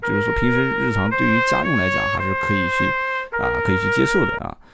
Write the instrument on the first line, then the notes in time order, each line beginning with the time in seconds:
trumpet
0.02 A#4
1.11 C5
1.63 C#5
2.18 C5
3.32 A#4